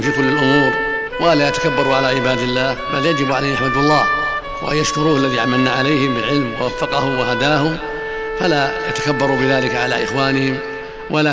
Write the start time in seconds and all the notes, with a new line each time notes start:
0.02 A4
1.11 B4
2.76 C#5
3.33 D5
4.42 C#5
6.65 B4
7.79 A4